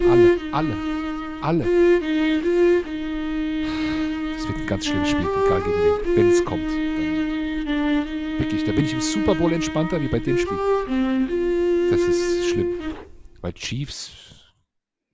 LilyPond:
\new Staff \with { instrumentName = "viola" } { \time 4/4 \tempo 4 = 149 f'4 dis'2. | f'4 dis'4 f'4 dis'4~ | dis'1 | d'4 g'4 gis'4 f'4 |
dis'2. d'4 | dis'1~ | dis'4. f'8 g'4 c'4 | f'2.~ f'8. dis'16 | }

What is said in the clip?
alle, alle, alle. Das wird ein ganz schlimmes Spiel, egal gegen wen. Wenn es kommt, dann wirklich, da bin ich im Super Bowl entspannter wie bei dem Spiel. Das ist schlimm. Weil Chiefs,